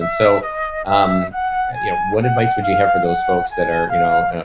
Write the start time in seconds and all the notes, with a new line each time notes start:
0.00 E5
0.42 D#5
0.87 E5
1.31 F#5
1.72 G#5
2.20 F#5
2.62 F5
3.04 F#5
3.50 G#5
3.89 F5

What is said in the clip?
And so, um, you know, what advice would you have for those folks that are, you know, uh,